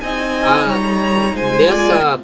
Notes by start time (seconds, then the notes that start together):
0.00 C4 D#4 D#5 G#5
0.65 G3 C#5 A#5
1.33 G#3 C5 G#5
1.68 F4 D5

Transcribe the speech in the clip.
A- nessa